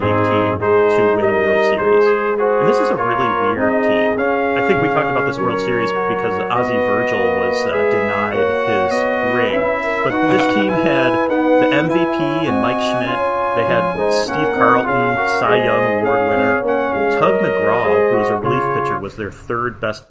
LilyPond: <<
  \new Staff \with { instrumentName = "trumpet" } { \time 4/4 \tempo 4 = 101 gis'4 c''4 dis''4 c''4 | gis'4 cis''4 dis''4 f''4~ | f''4 cis''2 dis''4~ | dis''4 e''4 fis''4 dis''4 |
e''4 fis''4 gis''4 fis''4 | gis''1 | fis''4 f''4 dis''4 f''4 | fis''8 f''8 dis''2 cis''4 | }
  \new Staff \with { instrumentName = "horn" } { \time 4/4 dis'4 gis'4 ais'4 gis'4 | c''4 ais'4 gis'2~ | gis'4 ais'2 b'4~ | b'2 cis''4. b'8~ |
b'8 ais'8 b'2.~ | b'8 cis''8 dis''4 cis''4. c''8 | ais'4 gis'8 ais'8 c''4 cis''4~ | cis''2 c''4 gis'4 | }
  \new Staff \with { instrumentName = "trombone" } { \time 4/4 c'4 dis'2~ dis'8 gis'8 | fis'4 f'4 dis'4 cis'4~ | cis'2 fis'2~ | fis'4 gis'4 fis'2 |
e'4 fis'4 e'4 b4 | e'4 fis'4 f'4. dis'8 | cis'8 dis'8 f'8 fis'8 gis'2 | cis'4 ais'4 gis'8 fis'8 f'4 | }
  \new Staff \with { instrumentName = "tuba" } { \time 4/4 gis,4 gis4 g4 gis4~ | gis4 ais4 c'4 cis'4 | cis4 fis2 b4 | ais4 gis4 ais4 b4 |
cis'4 dis'4 e'4 dis'4 | e'4 c'4 cis'4 f8 gis8 | ais8 c'8 cis'4 gis4 cis'8 c'8 | ais8 gis8 fis4 gis4 cis4 | }
>>